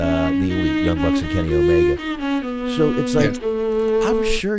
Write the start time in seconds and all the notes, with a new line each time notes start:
0.00 C#4
0.49 D#4
0.96 C#4
1.23 D#4
1.48 F4
1.98 D#4
2.18 C#4
2.42 B3
3.41 A3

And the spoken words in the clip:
uh, the Elite, Young Bucks and Kenny Omega. So it's like Yes. I'm sure